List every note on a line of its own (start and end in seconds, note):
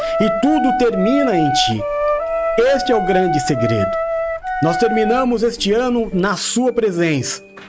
0.00 0.42 E5
0.42 0.86 F#5
0.90 1.29 E5
1.29 1.73 F#5
1.78 2.19 D5
2.19 2.63 E5
2.65 3.51 F#5
3.51 4.39 E5
4.40 5.29 F#5